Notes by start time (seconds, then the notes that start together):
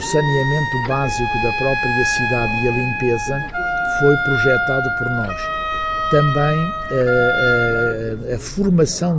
0.00 A#5
0.89 G#5
3.53 F5
5.28 D#5
7.05 F5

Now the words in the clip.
saneamento básico da própria cidade e a limpeza foi projetado por nós. Também a, eh, eh, a formação